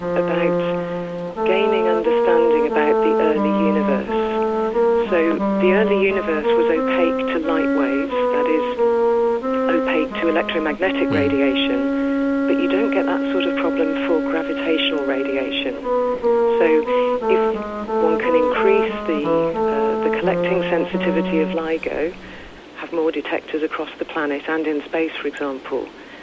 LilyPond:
\new Staff \with { instrumentName = "bassoon" } { \time 4/4 \tempo 4 = 89 f2 a4 ais4 | a4 g4 a4 ais8 gis8 | g4 gis8 ais8 c'4 cis'4 | b4 ais4 c'4 gis4 |
cis'1~ | cis'2.~ cis'8 b8 | ais4 b8 a8 gis8 a8 b8 a8 | gis8 e8 a4 f4 fis4 | }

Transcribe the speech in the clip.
about gaining understanding about the early universe. So, the early universe was opaque to light waves, that is, opaque to electromagnetic Mm. radiation, but you don't get that sort of problem for gravitational radiation. So, if one can increase the uh, the collecting sensitivity of LIGO, have more detectors across the planet and in space, for example,